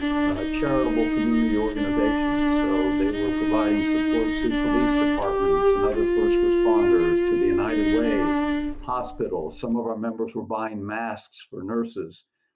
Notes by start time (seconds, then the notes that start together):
0.00 D4
0.36 D#4
1.75 D4
3.13 D#4
4.50 D4
5.22 G4
5.94 F4
7.67 D#4
8.02 D4